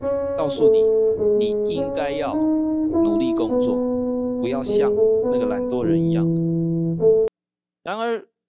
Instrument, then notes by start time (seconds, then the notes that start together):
tuba
0.01 C#4
0.57 A3
1.18 G#3
1.75 C#4
2.31 D#4
2.93 E4
3.48 B3
4.67 G#3
4.96 A3
5.23 B3
5.81 E3
7.00 A3